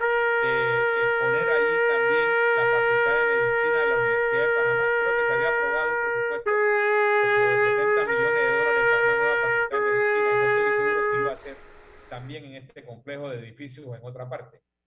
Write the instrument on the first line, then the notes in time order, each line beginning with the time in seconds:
trumpet
0.00 A#4
6.46 G#4
8.07 A#4
9.72 G#4